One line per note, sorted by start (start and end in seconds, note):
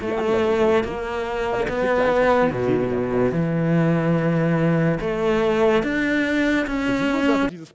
0.00 0.83 A3
0.83 1.67 A#3
1.68 2.50 B3
2.50 3.32 B2
3.32 4.98 E3
5.00 5.83 A3
5.83 6.66 D4
6.66 7.49 C#4